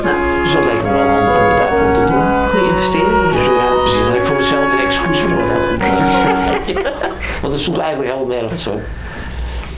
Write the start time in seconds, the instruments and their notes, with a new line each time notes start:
0.00 bassoon C#3, clarinet F4, oboe G#4, flute C#5
0.83 bassoon C#4, clarinet G#4, oboe C#5, flute F5
1.26 bassoon B3
1.64 bassoon A#3, clarinet C#4, flute F#5
2.09 bassoon G#3, oboe B4
2.50 bassoon F#3, clarinet F#4, flute A#5
2.93 oboe A#4
3.32 bassoon B3, oboe D#5, flute G#5
3.72 flute A#5
3.93 flute G#5
4.13 bassoon C#4, oboe C#5
4.97 bassoon C#3, clarinet F4
5.37 oboe B4
5.78 bassoon F#3, clarinet C#4, oboe A#4, flute F#5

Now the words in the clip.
Nou, Dus dat leek me wel handig om het daarvoor te doen. goede investering, ja. Dus ja, precies. Dat ik voor mezelf een excuus voor wat heel goed was. Want het stond eigenlijk helemaal nergens op.